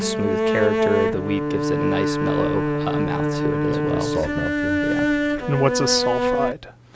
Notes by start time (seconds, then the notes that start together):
0.00 A3
1.12 D3
4.25 D4
5.39 B3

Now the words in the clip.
smooth character. The wheat gives it a nice mellow uh, mouth to it yeah, as well. Soft mouth feel. Yeah. And what's a sulfide?